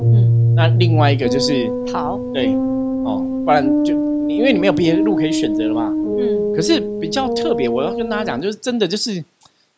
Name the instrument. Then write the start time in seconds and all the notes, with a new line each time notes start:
tuba
0.00 A#2
1.23 B3
2.40 C4
3.61 D4
4.83 D#4
6.03 G#3
7.23 A#3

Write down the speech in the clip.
嗯，那另外一个就是逃，对，哦，不然就因为你没有别的路可以选择了嘛。嗯，可是比较特别，我要跟大家讲，就是真的就是，